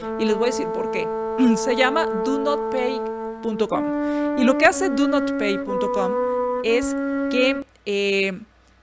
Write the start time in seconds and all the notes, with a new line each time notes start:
0.00 A3
3.70 D4
4.69 C#4
5.66 B3
6.65 C#4